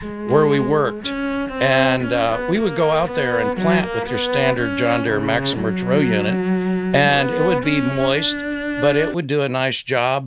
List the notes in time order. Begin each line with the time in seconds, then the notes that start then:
0.01 G#3
1.03 C#4
1.49 C4
2.02 C#4
2.30 B3
2.57 A#3
3.07 B3
3.57 F#3
3.81 A#3
4.06 B3
4.57 C#4
5.07 C#3
5.56 F#3
7.15 B3
7.62 C#4
8.12 D4